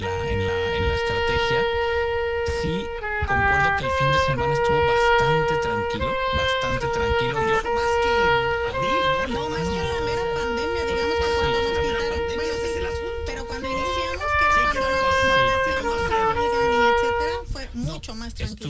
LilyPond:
\new Staff \with { instrumentName = "oboe" } { \time 4/4 \tempo 4 = 110 ais'1~ | ais'4. gis'8 g'4 c''4 | ais'2. c''4~ | c''8 ais'4 a'8 ais'2 |
c''4 ais'2.~ | ais'1~ | ais'4 c''4 d''4 c''4~ | c''4 ais'8 a'8 ais'2 | }